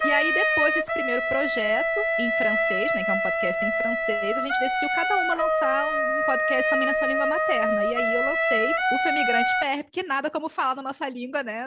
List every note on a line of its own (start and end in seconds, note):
0.00 0.85 D#5
0.88 4.49 E5
4.49 5.35 F#5
5.38 7.95 D#5
7.95 8.77 E5
8.77 9.63 F#5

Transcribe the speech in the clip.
E aí, depois desse primeiro projeto, em francês, né, que é um podcast em francês, a gente decidiu cada uma lançar um podcast também na sua língua materna. E aí eu lancei o Femigrante PR, porque nada como falar na nossa língua, né,